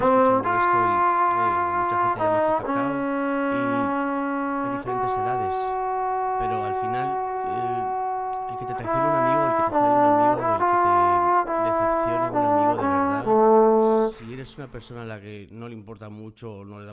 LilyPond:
\new Staff \with { instrumentName = "trombone" } { \time 4/4 \tempo 4 = 136 c'4 f'2.~ | f'4 dis'4 cis'2~ | cis'2. fis'4~ | fis'1~ |
fis'1 | e'2 d'4. e'8 | f'2 e'2 | d'4 cis'4 a2 | }